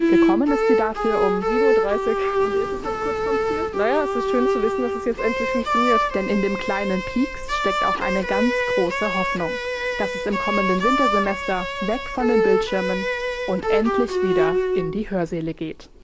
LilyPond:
\new Staff \with { instrumentName = "viola" } { \time 4/4 \tempo 4 = 128 e'4 a'4 gis'4 a'4 | g'2 a'2 | g'2. c''4 | d''4 c''2. |
d''4 c''8 b'4. cis''4 | b'2 cis''4 d''4 | cis''2 a'4 b'4~ | b'4 a'8 g'8 fis'2 | }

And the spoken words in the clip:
Gekommen ist sie dafür um 7.30 Uhr. Und wie ist es jetzt kurz vom Ziel? Naja, es ist schön zu wissen, dass es jetzt endlich funktioniert. Denn in dem kleinen Peaks steckt auch eine ganz große Hoffnung, dass es im kommenden Wintersemester weg von den Bildschirmen und endlich wieder in die Hörsäle geht.